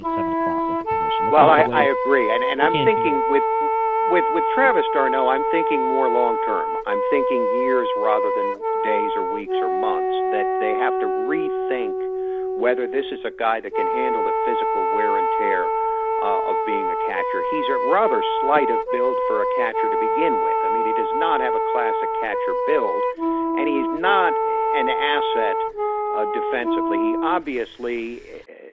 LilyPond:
\new Staff \with { instrumentName = "saxophone" } { \time 4/4 \tempo 4 = 70 e'4 a'4 b'4 a'4~ | a'1 | b'2 a'4 fis'4~ | fis'1 |
a'1 | b'4 a'4 b'4 a'4~ | a'2 b'4 e'4 | a'2 gis'4 e'4 | }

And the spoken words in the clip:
at seven o'clock at the position. That's Well, I, I agree, and and I'm thinking with with with Travis d'Arnaud, I'm thinking more long term. I'm thinking years rather than days or weeks or months. That they have to rethink whether this is a guy that can handle the physical wear and tear uh, of being a catcher. He's a rather slight of build for a catcher to begin with. I mean, he does not have a classic catcher build, and he's not an asset uh, defensively. He obviously uh,